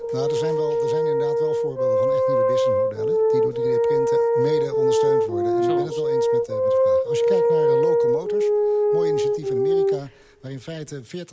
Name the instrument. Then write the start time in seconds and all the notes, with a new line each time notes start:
horn
0.00 A#4
1.75 C5
2.95 A4
3.52 A#4
4.69 A4
5.28 F4
5.88 A#4
6.48 C5
7.05 A#4
8.22 G#4
9.42 G4